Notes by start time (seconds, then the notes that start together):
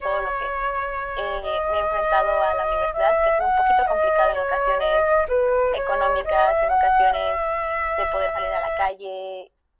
0.00 C#5
1.42 D#5
2.93 E5
3.40 F#5
3.87 D#5
4.34 C#5
4.79 D#5
5.28 B4
5.76 C#5
6.24 D#5
6.45 E5
6.69 F#5
7.12 E5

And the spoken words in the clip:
todo lo que eh, me he enfrentado a la universidad, que ha sido un poquito complicado en ocasiones económicas, en ocasiones de poder salir a la calle